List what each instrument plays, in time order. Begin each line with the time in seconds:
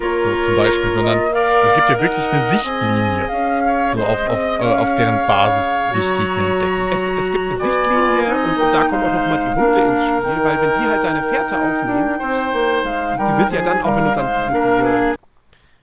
0.00 bassoon A#3, clarinet F4, oboe A#4, flute C#5
1.01 flute D#5
1.32 clarinet A#4, oboe D5, flute F5
1.96 bassoon D#4, oboe D#5, flute F#5
2.63 bassoon C4, clarinet G#4, flute G#5
3.28 bassoon C#4, flute F5
3.66 oboe C#5
3.96 bassoon G#3, oboe C5, flute D#5
4.27 bassoon C4, oboe D#5
4.59 bassoon C#4, oboe C#5, flute F5
5.26 bassoon C#3
5.91 bassoon F#3, clarinet F#4, flute A#5
7.59 bassoon B3, oboe D5, flute G#5
7.92 clarinet F4
8.23 bassoon C4, clarinet D#4, oboe D#5
8.55 bassoon A#3, flute G5
8.90 bassoon G#3, oboe C5, flute F5
9.55 bassoon A#3, clarinet D4, oboe A#4
10.21 bassoon D#3, clarinet D#4, flute G5
11.54 bassoon D#4
11.86 bassoon D4
12.18 bassoon C4, oboe C5
12.52 bassoon A#3
12.83 bassoon G#3, flute F5
13.17 bassoon G3, oboe A#4, flute G5
13.48 bassoon F3, oboe G#4, flute G#5
13.82 bassoon G3, oboe A#4, flute F5
14.16 bassoon G#3, oboe C5
14.50 bassoon A#3, clarinet D4, oboe A#4
14.84 oboe G#4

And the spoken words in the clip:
So zum Beispiel, sondern es gibt ja wirklich eine Sichtlinie. So auf, auf, äh, auf deren Basis dich Gegner entdecken. Es, es gibt eine Sichtlinie und, und da kommen auch noch mal die Hunde ins Spiel, weil wenn die halt deine Fährte aufnehmen, die, die wird ja dann auch, wenn du dann diese, diese